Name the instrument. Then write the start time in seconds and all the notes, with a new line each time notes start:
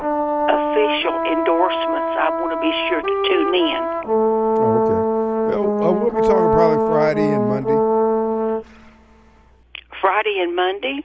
trombone
0.00 D4
1.00 E4
3.03 G4
3.55 E4
4.04 A3
5.57 G#3
6.11 A3
7.10 G#3
7.61 A3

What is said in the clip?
official endorsements? I want to be sure to tune in. Oh, okay. Well, uh, we'll be talking probably Friday and Monday. Friday and Monday.